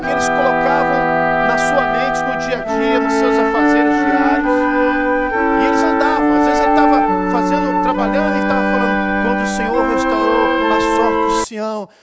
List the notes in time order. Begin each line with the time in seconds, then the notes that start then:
0.00 E3 B3 G4 E5
2.64 A3 C#4 A4
3.52 D4 F#5
3.96 C#4
4.42 B3 B4 G5
5.31 C#4 E4 A4
6.15 D4 F#5
6.64 G5
7.07 F#3 A5
7.92 G3 B4 G5
9.70 C4 E4 C5
10.18 B3
10.58 A3 A5
11.03 B5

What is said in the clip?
que eles colocavam na sua mente, no dia a dia, nos seus afazeres diários. E eles andavam, às vezes ele estava fazendo, trabalhando e estava falando, quando o Senhor restaurou a sorte de Sião,